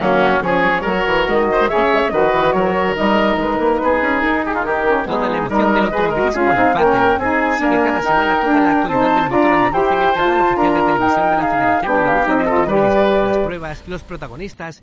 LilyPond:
<<
  \new Staff \with { instrumentName = "flute" } { \time 4/4 \tempo 4 = 142 fis'4 cis''2 dis''4 | e''4 dis''4 cis''4 dis''4 | b'2 ais'8 gis'8 ais'4 | gis'4 dis''2 f''4 |
g''4 gis''2 g''4~ | g''4 a''4 ais''4 g''4 | a''4 ais''4 g''4 f''4 | g''8 f''8 dis''4 d''2 | }
  \new Staff \with { instrumentName = "oboe" } { \time 4/4 cis'4 gis'4 ais'4. c''8 | cis''4 b'4 ais'2~ | ais'4 gis'4. g'16 f'16 g'4 | dis'4 ais'4 b'8 ais'8 gis'4 |
ais'4 gis'4 ais'2~ | ais'4 c''4 d''4 c''4~ | c''4 ais'2 gis'4 | g'4. a'8 b'2 | }
  \new Staff \with { instrumentName = "saxophone" } { \time 4/4 ais4 cis'4 fis'2 | gis'4 fis'2 dis'4~ | dis'2.~ dis'8 cis'8 | b4 dis'4 gis'8 fis'8 f'8 dis'8 |
cis'4 dis'4 ais4 dis'4 | d'4 dis'4 f'4 g'4 | f'2 dis'2 | d'4 dis'8 f'8 g'2 | }
  \new Staff \with { instrumentName = "bassoon" } { \time 4/4 fis4 f4 fis8 e8 dis4 | cis4 dis8 e8 fis4 g4 | gis8 ais8 b8 cis'8 dis'4 dis4 | gis4 g4 gis4 cis'8 c'8 |
ais4 c'4 d'4 dis'4 | d'4 c'4 d'4 e'4 | f'4 d'4 dis'2 | b4 c'4 g2 | }
>>